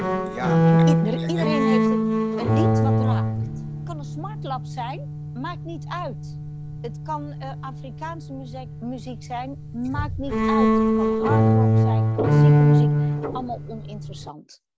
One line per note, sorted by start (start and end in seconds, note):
0.00 0.45 F#3
0.45 1.41 E3
1.41 2.40 A3
2.45 3.41 A2
3.41 10.30 D3
10.30 11.27 A3
11.27 12.25 A2
12.26 13.24 D3